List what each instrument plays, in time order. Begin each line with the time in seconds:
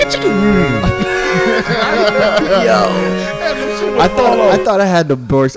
0.00 cello C#3, viola G#4, violin C#5 F5
0.82 cello A#3, viola F#4, violin F#5
1.21 violin C5
1.62 cello G#3, viola G#4, violin C#5 F5
2.44 cello F#3, viola A#4, violin D#5
3.24 cello G#3, viola G#4
3.88 violin C5
4.26 viola F#4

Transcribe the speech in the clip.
Mm. Yo, And the shit would I thought I thought I had the burst.